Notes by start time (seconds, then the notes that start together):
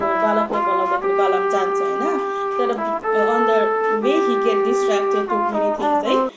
0.00 E4
0.52 F4
1.01 G4
2.76 E4
3.03 A4
4.02 G4
5.28 F4
5.53 D#4
5.80 D4
6.04 C4